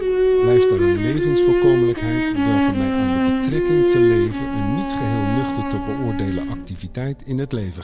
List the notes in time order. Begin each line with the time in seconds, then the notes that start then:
0.00 F#4
0.78 F4
0.96 D#4
1.16 F4
1.96 D#4
2.35 C#4
2.73 C4
3.52 F4
4.30 C#4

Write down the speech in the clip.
blijft er een levensvoorkomelijkheid welke mij aan de betrekking te leven een niet geheel nuchter te beoordelen activiteit in het leven